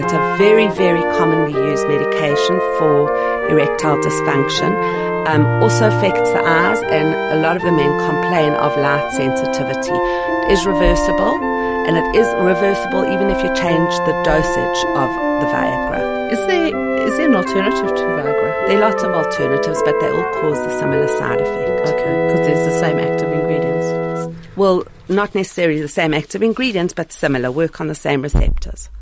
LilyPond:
<<
  \new Staff \with { instrumentName = "trumpet" } { \time 4/4 \tempo 4 = 79 c''4 d''4 dis''2 | d''4 c''2 ais'4 | f''4 g''4 a''4 g''4~ | g''4 a''4 ais''4 a''4 |
g''2 a''2~ | a''4 g''4 e''8 d''8 c''8 d''8 | e''4 d''4 c''4 b'4 | e''1 | }
  \new Staff \with { instrumentName = "horn" } { \time 4/4 gis'8 g'8 f'4 ais'4 c''4~ | c''8 ais'4. a'4 f'4 | ais'2 a'4 d''4 | c''2 d''4 a'4 |
d''4 c''2. | d''2 c''4 g'4 | c''4. b'4 a'16 g'16 fis'4 | b'8 a'8 gis'2. | }
  \new Staff \with { instrumentName = "trombone" } { \time 4/4 f'8 dis'8 d'4 g'4 f'4~ | f'8 g'16 gis'16 g'4 f'8 dis'8 d'4~ | d'4 e'4 f'2 | e'4 f'2.~ |
f'4 e'4 f'2~ | f'4 g'2 e'4 | a'4. e'4 fis'16 e'16 dis'4 | b1 | }
  \new Staff \with { instrumentName = "tuba" } { \time 4/4 f4 ais8 a8 g4 a4 | ais4 dis4 f4 ais,4 | ais4 g4 f4 ais4 | c'4 f'8 e'8 d'4 c'4 |
ais4 c'4 f4 f'8 e'8 | d'8 c'8 b8 g8 c'4. b8 | a8 g8 fis8 gis8 a4 b8 a8 | gis8 fis8 e2. | }
>>